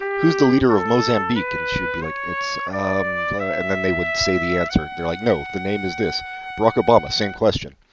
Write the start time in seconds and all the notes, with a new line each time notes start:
0.00 G4
0.68 A4
1.35 B4
2.02 C#5
2.72 D5
3.39 E5
4.69 F#5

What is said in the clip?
"Who's the leader of Mozambique?" and she would be like, "It's um," and then they would say the answer. They're like, "No, the name is this." Barack Obama, same question.